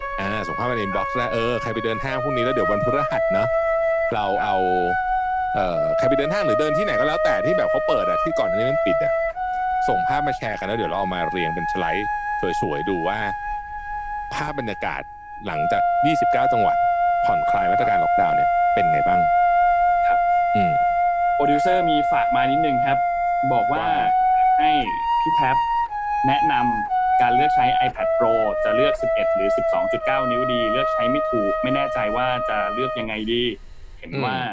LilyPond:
\new Staff \with { instrumentName = "flute" } { \time 4/4 \tempo 4 = 58 cis''2 dis''4 e''4 | fis''4. e''8 dis''2 | e''4 fis''4 gis''2~ | gis''2. f''4~ |
f''1~ | f''2. fis''4 | ais''4 gis''4 fis''4 e''8 dis''8 | e''4 dis''2. | }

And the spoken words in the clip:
อ่าส่งภาพมาใน inbox แล้วเออใครไปเดินห้างพรุ่งนี้แล้วเดี๋ยววันพฤหัสเนาะ เราเอาเอ่อใครไปเดินห้างหรือเดินที่ไหนก็แล้วแต่ที่แบบเขาเปิดอะที่ก่อนอันนี้มันปิดอะส่งภาพมาแชร์กันแล้วเดี๋ยวเราเอามาเรียงเป็นสไลด์สวยๆดูว่าภาพบรรยากาศหลังจาก 29 จังหวัด ผ่อนคลายมาตรการล็อกดาวน์เนี่ยเป็นไงบ้างครับอืมโปรดิวเซอร์มีฝากมานิดนึงครับบอกว่าว่าไงอยากให้พี่แท็บ แนะนำการเลือกใช้ iPad Pro จะเลือก 11 หรือ 12.9 นิ้วดี เลือกใช้ไม่ถูก ไม่แน่ใจว่าจะเลือกยังไงดี เห็นว่า